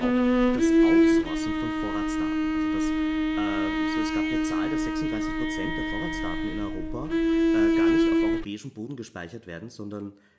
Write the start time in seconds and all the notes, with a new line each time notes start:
0.00 B3
0.58 E4
1.25 D#4
7.10 E4